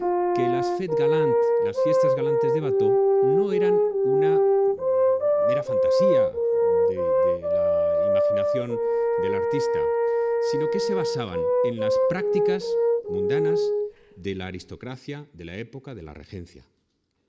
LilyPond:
\new Staff \with { instrumentName = "horn" } { \time 4/4 \tempo 4 = 138 f'2 ais'2 | c''4 ais'4 g'2 | gis'4 g'2 c''4 | d''4 c''4. ais'4. |
c''4 d''2. | ais'1~ | ais'2 b'4 c''4 | gis'4 ais'4 gis'2 | }